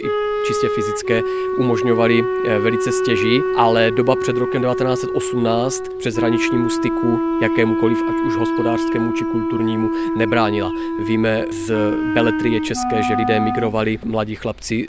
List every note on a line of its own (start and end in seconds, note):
0.00 1.01 G#4
1.01 6.10 F#4
6.12 11.70 E4
11.70 12.71 D#4
12.71 13.73 B3